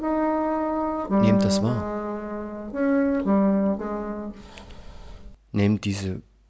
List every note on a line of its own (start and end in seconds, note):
0.00 1.09 D#4
1.09 1.63 G3
1.63 2.72 G#3
2.72 3.24 C#4
3.24 3.77 G3
3.77 4.32 G#3